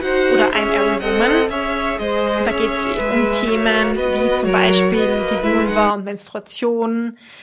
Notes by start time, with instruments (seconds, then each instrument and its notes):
0.00 cello D#4, viola F#4, violin C5 F#5
0.51 cello C#4, viola G#4, violin C#5 E5
0.99 cello C4, viola A4, violin D#5 F#5
1.49 cello C#4, viola G#4, violin C#5 E5
1.98 cello G#3, violin C5 D#5
2.45 cello C#4, violin C#5 E5
2.95 cello G#3, violin B4
3.45 cello A#3, viola F#4, violin C#5
3.95 cello B3, violin B4 D#5
4.44 cello F#3, violin A#4 C#5
4.91 cello B3, violin B4 D#5
5.18 cello A#3
5.42 cello G#3, viola E4, violin E5
5.66 viola D#4, violin F#5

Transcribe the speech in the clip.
oder I'm Every Woman. Da geht es um Themen wie zum Beispiel die Vulva und Menstruation